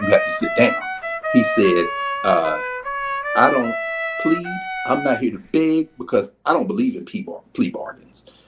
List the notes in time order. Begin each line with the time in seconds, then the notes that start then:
0.00 D#5
0.41 E5
0.80 F#5
1.02 E5
1.22 D#5
1.62 C#5
2.43 B4
2.84 C#5
3.23 D5
3.63 E5
4.43 F#5